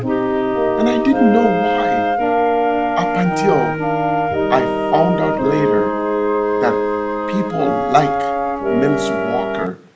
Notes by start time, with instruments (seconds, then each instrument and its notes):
0.00 tuba C4, saxophone D#4, flute D#5
0.07 clarinet G4
0.55 tuba A#3
1.10 tuba G#3, clarinet C5, flute F5
2.16 tuba A#3, saxophone D4, clarinet A#4
3.23 tuba D#3, saxophone D#4, flute G5
3.76 saxophone D4, flute F5
4.30 tuba G3, saxophone D#4, flute D#5
5.37 tuba G#3, clarinet G#4, flute C5
7.50 saxophone C#4, tuba C#4, flute F5
8.60 tuba G3, clarinet A#4, flute E5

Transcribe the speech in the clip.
And I didn't know why up until I found out later that people like Minister Walker